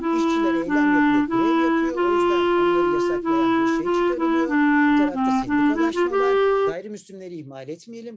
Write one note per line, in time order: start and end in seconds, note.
0.00 0.64 E4
0.66 1.27 D4
1.27 1.91 E4
1.94 3.21 F4
3.22 3.82 E4
3.82 4.14 F4
4.16 4.47 E4
4.47 5.11 D4
5.12 5.44 C4
5.46 5.74 D4
5.74 5.90 E4
5.93 6.09 F4
6.10 6.73 G4